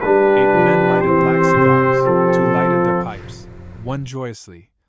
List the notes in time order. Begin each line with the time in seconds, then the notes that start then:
0.00 G3 D4 G4 B4
0.53 F3
1.00 E3 C4 C5
1.55 C3
2.05 F3 A4
2.57 F4